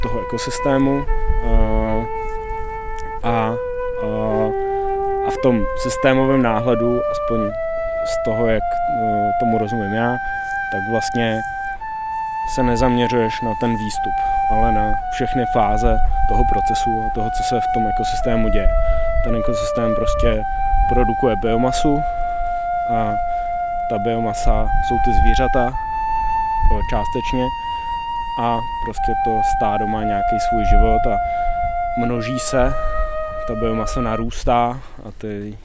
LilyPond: \new Staff \with { instrumentName = "flute" } { \time 4/4 \tempo 4 = 56 b'4 a'2 b'4 | g'4 c''4 d''4 e''4 | f''4 g''2 a''4~ | a''4 g''4 fis''4 g''4 |
fis''4 e''4 d''4 g''4 | f''2. g''4 | a''4 ais''2 g''4 | f''2 dis''2 | }